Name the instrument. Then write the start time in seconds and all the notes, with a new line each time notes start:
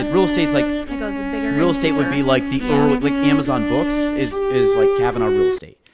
viola
0.00 D4
0.87 C#4
2.59 B3
3.01 C#4
3.45 D4
4.31 G4
5.13 F#4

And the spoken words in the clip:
it, real estate's like It goes bigger. real estate would be like the Yeah. early like Amazon books is is like Kavanaugh real estate.